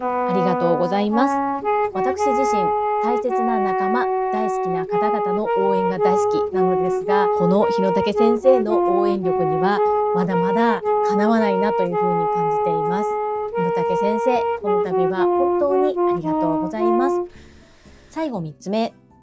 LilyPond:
\new Staff \with { instrumentName = "saxophone" } { \time 4/4 \tempo 4 = 111 b2 cis'4 gis'8 fis'8 | gis'2 fis'2~ | fis'4 gis'4 ais'4 gis'4 | fis'4 gis'4 ais'4 gis'8 fis'8 |
f'4 fis'4 gis'4 ais'4 | gis'4 ais'4 gis'2~ | gis'4 ais'2 gis'8 fis'8 | f'4 fis'8 f'8 dis'4 f'4 | }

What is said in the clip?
ありがとうございます。私自身、大切な仲間、大好きな方々の応援が大好きなのですが、この日野武先生の応援力にはまだまだかなわないなというふうに感じています。野武先生、この度は本当にありがとうございます。最後3つ目。